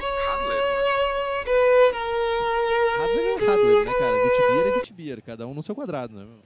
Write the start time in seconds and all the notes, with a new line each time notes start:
0.00 C#5
1.46 B4
1.92 A#4
3.39 G#4
3.87 B4